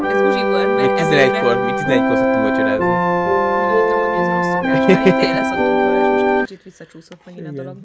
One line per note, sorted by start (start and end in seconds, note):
0.00 1.85 G3
0.00 1.85 G4
0.00 1.85 B4
0.00 2.79 G5
1.85 2.77 C4
1.85 2.79 E4
1.85 5.53 C5
2.78 3.24 F3
2.78 4.63 F4
2.78 4.62 A5
3.25 3.69 G3
3.69 4.14 A3
4.14 4.61 F3
4.61 5.54 C4
4.61 5.55 E4
4.61 6.45 G5
5.53 6.45 B3
5.53 6.45 D4
5.53 6.45 G4